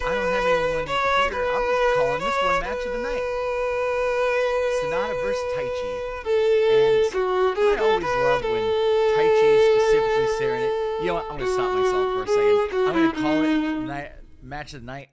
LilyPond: \new Staff \with { instrumentName = "violin" } { \time 4/4 \tempo 4 = 137 b'2 cis''4 b'4~ | b'4 cis''4 b'2~ | b'1~ | b'2~ b'16 a'4.~ a'16~ |
a'16 fis'4 gis'8 a'8 b'4 a'8.~ | a'1~ | a'2 fis'2 | gis'4 fis'8 e'8 dis'2 | }